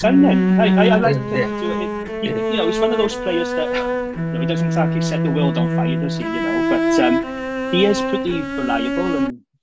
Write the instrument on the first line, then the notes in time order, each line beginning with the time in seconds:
cello
0.01 F#3
1.03 G#3
2.07 A3
3.09 B3
4.16 E3
6.21 E4
7.22 C4
8.30 C#4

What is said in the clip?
signing. I, I, I like him. Yeah. I do it. He, Yeah. You know, he's one of those players that, you know, he doesn't exactly set the world on fire, does he? You know, but um, he is pretty reliable and